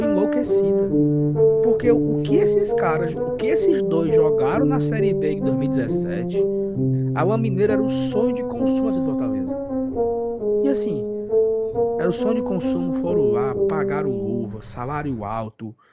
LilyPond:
\new Staff \with { instrumentName = "tuba" } { \time 4/4 \tempo 4 = 133 d'4 g4 d4 a4 | d4 gis4 ais4 b8 a8 | g4 a4 d4 g4 | c'4 f4 g4 c4~ |
c4 c'4 b4 c'4~ | c'4 cis'8 c'8 ais4 gis4~ | gis4 a4 ais4 b4 | c'4 gis4 g2 | }